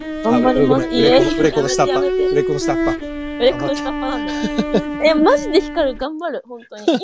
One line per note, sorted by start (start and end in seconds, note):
0.00 0.74 D#4
0.75 1.50 E4
1.51 2.61 F#4
2.61 2.98 E4
2.99 5.99 D4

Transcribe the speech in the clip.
頑張ります。あ売れっ子売れっ子の下っ端。売れっ子の下っ端。売れっ子の下っ端なんだよ。え、マジで光る、頑張る、本当に。